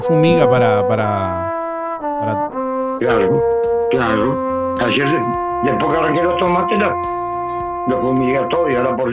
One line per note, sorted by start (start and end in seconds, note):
0.00 1.00 B3
1.03 2.00 E4
2.00 2.50 D4
2.52 3.00 C4
3.00 4.00 A#3
4.02 5.00 C4
5.00 9.00 F4